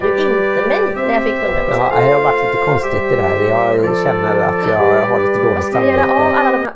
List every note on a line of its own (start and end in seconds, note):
0.00 0.95 G3
0.00 1.90 G4
0.00 0.95 B4
0.00 0.95 D5
0.95 1.41 C4
0.95 4.77 C5
0.95 1.90 E5
1.41 1.89 B3
1.90 2.84 A3
1.90 2.82 F4
1.90 2.83 F5
2.82 3.79 G3
2.82 3.77 G4
2.82 3.78 E5
3.81 4.76 F3
3.81 4.76 A4
3.81 5.72 D5
4.76 5.71 G3
4.76 6.65 G4
4.76 5.72 B4
5.71 6.65 C4
5.71 6.65 C5
5.71 6.65 D#5